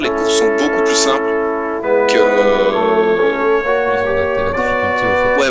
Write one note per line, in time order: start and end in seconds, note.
0.00 1.81 A3
0.00 1.82 C#4
0.00 3.15 E4
0.00 1.82 A4
1.81 2.72 G#3
1.81 2.72 B3
1.81 2.70 B4
2.70 3.18 A3
2.70 3.63 A3
2.70 4.52 C#5
3.17 3.65 C#4
3.17 3.62 A4
3.62 4.54 A#3
3.62 4.05 F#4
3.62 4.98 C#5
4.05 4.50 G4
4.52 5.44 B3
4.52 5.44 F#4
4.52 5.43 D5
4.99 5.44 B4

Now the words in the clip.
les courses sont beaucoup plus simples que. Oui, ils ont adapté la difficulté au fait. Ouais,